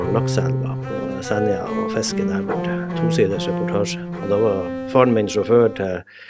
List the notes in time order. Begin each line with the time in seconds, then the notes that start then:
0.02 C3
0.83 C4
1.23 B3
1.65 A3
2.08 G3
2.53 F3
2.91 E3
3.33 F3
4.19 C4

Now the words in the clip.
om lakseelva på Senja og fiske der borte. Tosiders reportasje. Og da var faren min sjåfør til